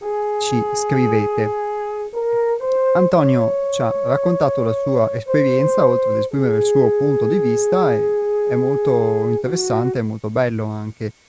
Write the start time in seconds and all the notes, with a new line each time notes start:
0.00 G#4
2.13 A#4
2.60 C5
3.15 C#5
5.26 C5
6.31 G#4
9.44 F#4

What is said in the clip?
ci scrivete. Antonio ci ha raccontato la sua esperienza, oltre ad esprimere il suo punto di vista, è molto interessante, è molto bello anche